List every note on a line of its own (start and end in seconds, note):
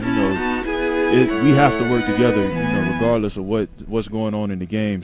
0.00 0.31 C#4
0.00 0.35 C#4
0.00 0.34 E4
0.00 0.64 A5
0.32 0.63 B3
0.32 0.63 D#4
0.32 0.65 F#4
0.63 1.27 B3
0.63 1.88 E4
0.63 1.28 G#4
0.63 1.27 G#5
1.27 1.92 A3
1.27 1.88 C#5
1.27 2.52 F#5
1.88 2.49 B3
1.88 2.50 D#4
1.88 3.13 B4
2.49 3.12 E3
2.49 3.13 B3
2.49 3.17 G#5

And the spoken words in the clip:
You know, it we have to work together. You know, regardless of what what's going on in the game.